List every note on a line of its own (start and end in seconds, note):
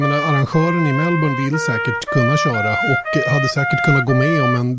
0.00 0.48 D5
0.52 1.52 C5
1.52 2.02 A#4
2.06 2.53 D5
2.53 3.04 F5
3.04 3.55 D#5
3.56 4.07 F5
4.07 4.58 D5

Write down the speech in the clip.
menar arrangören i Melbourne vill säkert kunna köra och hade säkert kunnat gå med om en